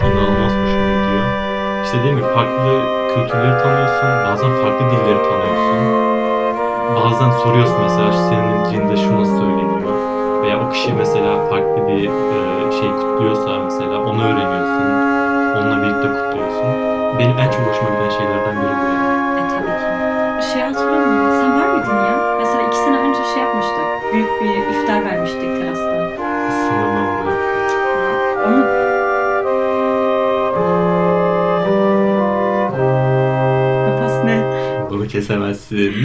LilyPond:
<<
  \new Staff \with { instrumentName = "clarinet" } { \time 4/4 \tempo 4 = 55 d''2 dis''4 f''4 | dis''2 d''2 | dis''1~ | dis''4 f''2 dis''4 |
gis''2. f''4~ | f''8 ais''2~ ais''8 dis''4 | gis''4 g''4 f''4 dis''4 | d''2 c''2 | }
  \new Staff \with { instrumentName = "saxophone" } { \time 4/4 b'2 c''4 d''4 | c''2 ais'4 gis'4 | ais'4 gis'4. g'8 gis'4~ | gis'1 |
c''4 cis''4 dis''4 cis''4 | d''2 ais'4 dis''4 | ais'4. c''8 d''4 c''4~ | c''4 b'4 g'2 | }
  \new Staff \with { instrumentName = "trombone" } { \time 4/4 g'2. gis'4 | g'4 f'2. | dis'8 cis'8 c'4 ais4 c'4~ | c'4 cis'2 dis'4~ |
dis'4 f'4 dis'4 gis'4 | f'2 g'2 | f'4 g'2. | gis'4 g'8 f'8 dis'2 | }
  \new Staff \with { instrumentName = "double bass" } { \time 4/4 g2 c'4 b4 | c'8 ais8 a4 ais4 f4 | g4 gis4 dis4 gis4~ | gis4 cis'2 c'4 |
gis4 cis'4 c'4 cis'4 | ais2 dis'8 d'8 c'4 | d'4 dis'4 b4 c'4 | f4 g4 c2 | }
>>